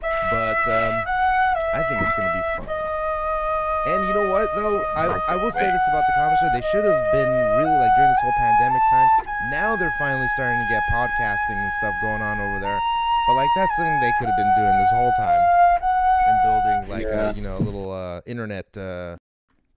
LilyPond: \new Staff \with { instrumentName = "flute" } { \time 4/4 \tempo 4 = 114 e''2 fis''4 e''4~ | e''4 dis''2.~ | dis''2~ dis''8 fis''4.~ | fis''8 dis''2 fis''4 gis''8~ |
gis''8 a''4 gis''2~ gis''8~ | gis''1 | ais''2 gis''4 fis''4~ | fis''4 f''4 fis''2 | }